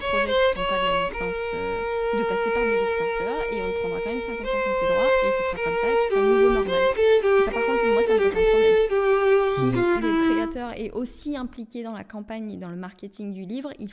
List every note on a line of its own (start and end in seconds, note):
0.00 0.27 C#5
0.27 0.54 C5
0.55 1.11 C#5
1.12 4.43 A#4
4.43 5.55 C5
5.56 6.10 A#4
6.10 6.65 G4
6.67 6.95 C5
6.96 7.22 A4
7.22 7.50 G4
7.52 8.07 A#4
8.07 8.18 A4
8.18 8.32 G4
8.34 8.89 A4
8.89 9.72 G4
9.74 10.01 F4
10.01 10.56 E4